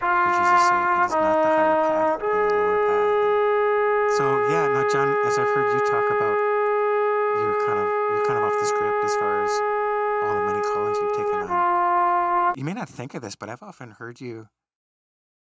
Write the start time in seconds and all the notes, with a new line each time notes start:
0.00 F4
1.10 D#4
2.19 G#4
11.47 F4